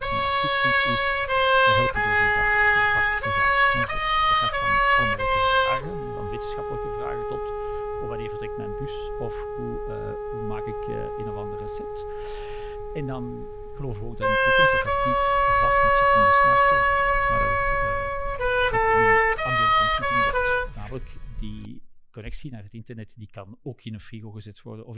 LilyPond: \new Staff \with { instrumentName = "oboe" } { \time 4/4 \tempo 4 = 93 cis''2 c''4 gis'4~ | gis'4 cis''4 dis''4 cis''4 | c''4 gis'2.~ | gis'1~ |
gis'1~ | gis'2 c''4 cis''4~ | cis''1~ | cis''8 b'8 a'4 dis''4 cis''8 b'8 | }